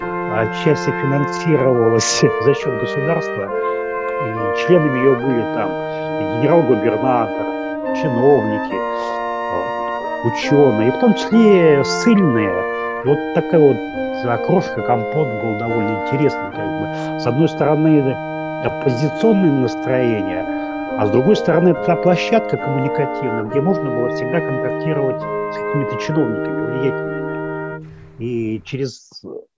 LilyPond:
<<
  \new Staff \with { instrumentName = "trumpet" } { \time 4/4 \tempo 4 = 69 c''2 d''4 dis''4 | c''4 d''4 g''2~ | g''4 a''4 ais''2 | g''4 f''4 d''4 g''4~ |
g''4 f''2 g''4~ | g''1~ | g''4 f''2 dis''4~ | dis''4 c''4 ais'2 | }
  \new Staff \with { instrumentName = "horn" } { \time 4/4 a'2 ais'2 | c''4 ais'2.~ | ais'4 c''4 d''2 | c''8 ais'8 a'4 ais'2 |
c''2 ais'2~ | ais'1 | c''2 ais'8 gis'8 g'4~ | g'4 gis'4 g'2 | }
  \new Staff \with { instrumentName = "trombone" } { \time 4/4 f'2. g'4 | f'2 dis'2~ | dis'2 f'4. dis'16 d'16 | dis'4 f'2 dis'4~ |
dis'2 d'4 dis'4~ | dis'1~ | dis'2 d'4 dis'4~ | dis'1 | }
  \new Staff \with { instrumentName = "tuba" } { \time 4/4 f2 ais8 a8 g4 | a4 ais4 dis4 dis'4 | d'4 c'4 ais2 | c'4 f4 ais4 dis'8 d'8 |
c'8 ais8 gis4 ais4 dis4~ | dis2 dis'4. d'8 | c'8 ais8 gis4 ais4 dis4~ | dis4 gis4 dis2 | }
>>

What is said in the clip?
отчасти финансировалась за счет государства, и членами ее были там генерал-губернатор, чиновники, э, ученые, и в том числе ссыльные. И вот такая вот окрошка, компот был довольно интересный. Как бы. С одной стороны, оппозиционные настроения, а с другой стороны, это та площадка коммуникативная, где можно было всегда контактировать с какими-то чиновниками влиятельными. И через